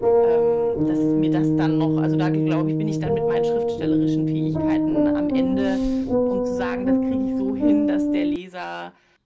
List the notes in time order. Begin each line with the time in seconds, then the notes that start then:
0.01 A#3
0.76 D#3
3.05 A#3
3.78 D#3
4.55 D#4
4.94 D4
5.30 C4
6.09 B3
6.84 C4
7.59 D4